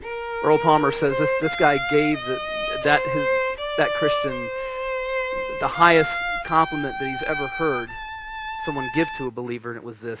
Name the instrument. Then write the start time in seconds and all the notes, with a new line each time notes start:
violin
0.02 A#4
1.08 C5
1.42 F5
2.13 D#5
2.84 C5
3.57 D5
4.29 C5
5.72 F5
6.44 G5
7.87 A5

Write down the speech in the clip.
Earl Palmer says this, this guy gave the, that, his, that Christian the highest compliment that he's ever heard someone give to a believer, and it was this.